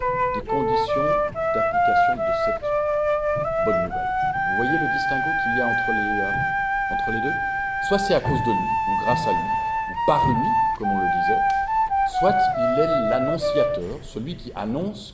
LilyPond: \new Staff \with { instrumentName = "flute" } { \time 4/4 \tempo 4 = 139 b'4 a'4 d''4 e''4 | f''4 e''4 d''2 | e''4 fis''4 g''2~ | g''1~ |
g''2. a''4~ | a''2. ais''4 | a''4 g''2 a''8 g''8 | fis''4 e''2 d''4 | }